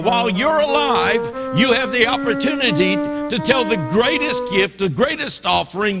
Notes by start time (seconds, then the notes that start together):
0.02 F#3
0.33 G#3
0.66 A#3
1.32 C4
2.00 C#4
2.65 D4
3.36 D#4
4.00 B3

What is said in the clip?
While you're alive, you have the opportunity to tell the greatest gift, the greatest offering,